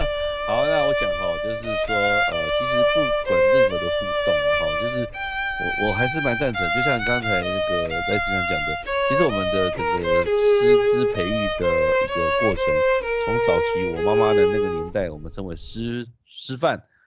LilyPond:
\new Staff \with { instrumentName = "violin" } { \time 4/4 \tempo 4 = 129 d''2.~ d''8 dis''8 | f''4 d''2 c''4 | d''2. g''4~ | g''2 f''4 fis''8 f''8 |
dis''4 f''2 cis''4 | dis''4 ais'8 c''8 gis'2 | dis''4 c''4 cis''4 c''4 | ais'2 gis'2 | }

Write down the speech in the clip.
好，那我想哈，就是说，呃，其实不管任何的互动啊，哈，就是我我还是蛮赞成，就像刚才那个赖志强讲的，其实我们的整个师资培育的一个过程，从早期我妈妈的那个年代，我们称为师师范